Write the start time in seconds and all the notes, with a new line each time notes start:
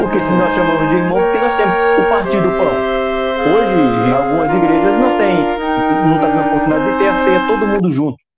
0.00 G#3 C5 G#5
0.06 D#4
1.12 A#3 A#4 C#5 G5
2.23 C4 G4 C5 E5
3.36 G#4 F5
4.46 D4 F4 A#4
5.57 D#4 G5
6.16 D4
6.67 C4 C5
6.73 G#5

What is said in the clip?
Porque se nós chamamos de irmão, porque nós temos o partir do pão. Hoje, Isso. algumas igrejas não têm, não está tendo oportunidade de ter a ceia todo mundo junto